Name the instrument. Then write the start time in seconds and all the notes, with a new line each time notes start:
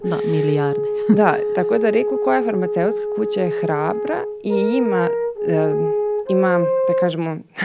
horn
0.00 G#4
4.48 A#4
5.35 G#4
6.25 C5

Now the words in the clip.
Da, milijarde. da, tako da reku koja farmaceutska kuća je hrabra i ima e, ima, da kažemo,